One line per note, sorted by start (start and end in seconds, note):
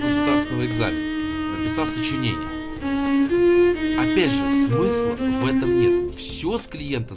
0.00 0.45 D4
0.45 2.79 D#4
2.81 3.27 C#4
3.29 3.74 F4
3.74 4.21 D#4
4.22 4.69 C#4
4.70 5.16 A#3
5.17 5.62 C4
5.62 6.09 F4